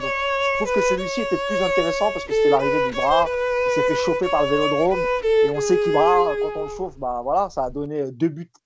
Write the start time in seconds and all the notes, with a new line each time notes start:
0.00 C#5
0.65 B4
0.97 C#5
2.29 A4
2.59 B4
2.93 C#5
3.09 C5
3.24 B4
4.22 C#5
4.91 B4
5.22 A4
5.54 G#4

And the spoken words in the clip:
Donc, je trouve que celui-ci était plus intéressant parce que c'était l'arrivée d'Ibra. Il s'est fait chauffer par le vélodrome. Et on sait qu'Ibra, quand on le chauffe, bah voilà, ça a donné deux buts